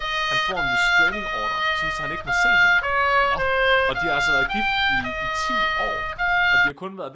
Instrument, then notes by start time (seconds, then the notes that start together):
oboe
0.00 D#5
0.56 F5
1.11 D#5
2.26 F5
2.82 C#5
3.37 C5
3.94 F5
4.48 G5
5.03 D#5
6.17 F5